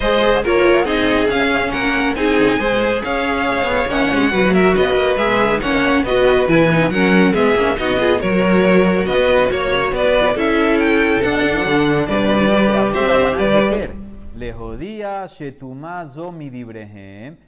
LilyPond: <<
  \new Staff \with { instrumentName = "violin" } { \time 4/4 \tempo 4 = 139 dis''4 cis''4 dis''4 f''4 | fis''4 gis''2 f''4~ | f''4 fis''4. e''8 dis''4 | e''4 fis''4 dis''4 gis''4 |
fis''4 e''4 dis''4 cis''4~ | cis''4 dis''4 cis''4 d''4 | e''4 g''4 fis''2 | d''2 e''4 d''4 | }
  \new Staff \with { instrumentName = "violin" } { \time 4/4 c''4 ais'4 gis'2 | ais'4 gis'4 c''4 cis''4~ | cis''2 b'8 ais'8 b'4~ | b'4 cis''4 b'2 |
ais'4 gis'4 fis'8 gis'8 ais'4~ | ais'4 b'4 cis''4 b'4 | a'1 | b'2 c''4 b'4 | }
  \new Staff \with { instrumentName = "viola" } { \time 4/4 gis'4 f'4 dis'4 cis'4~ | cis'4 dis'4 gis'2~ | gis'4 cis'4 fis'2 | gis'4 cis'4 fis'4 e'8 dis'8 |
cis'4 b8 cis'8 dis'8 f'8 fis'4~ | fis'1 | e'2 d'2~ | d'4 g'2. | }
  \new Staff \with { instrumentName = "cello" } { \time 4/4 gis4 ais4 c'4 cis'4 | ais4 c'4 gis4 cis'4~ | cis'8 b8 ais8 gis8 fis4 b8 ais8 | gis4 ais4 b4 e4 |
fis4 gis8 ais8 b4 fis4~ | fis4 b4 ais4 b4 | cis'2 d'4 d4 | g2 c'4 g4 | }
>>